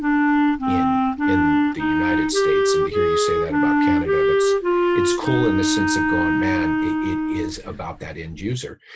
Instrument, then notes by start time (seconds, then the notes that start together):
clarinet
0.00 D4
0.58 C4
1.16 D4
1.76 D#4
2.32 G4
2.90 G#4
3.48 D4
4.04 G4
4.61 F4
5.21 D#4